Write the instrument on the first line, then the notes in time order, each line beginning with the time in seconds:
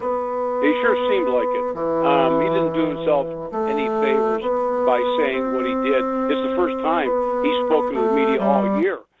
bassoon
0.00 B3
1.74 E3
3.51 A3
4.40 B3
5.31 C4
7.03 B3
7.93 A3
8.38 G3